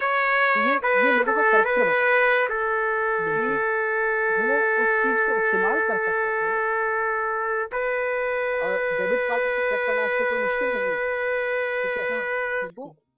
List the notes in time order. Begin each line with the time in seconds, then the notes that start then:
0.00 C#5
0.82 B4
1.26 A4
1.64 B4
2.48 A4
7.72 B4